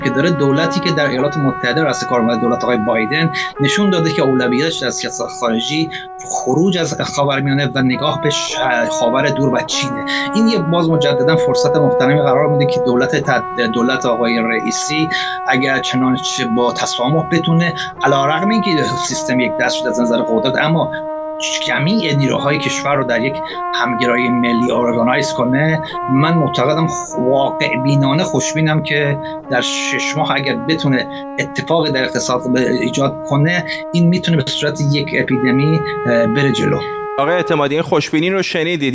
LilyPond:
\new Staff \with { instrumentName = "trombone" } { \time 4/4 \tempo 4 = 51 cis'4 fis'2 gis'4 | fis'2~ fis'8. e'8 dis'8.~ | dis'16 cis'4 b2 fis'8.~ | fis'2.~ fis'16 f'8.~ |
f'16 dis'2~ dis'8. cis'8 dis'8 | f'4 dis'4 f'4 dis'4~ | dis'4 cis'2 dis'4~ | dis'2 gis'2 | }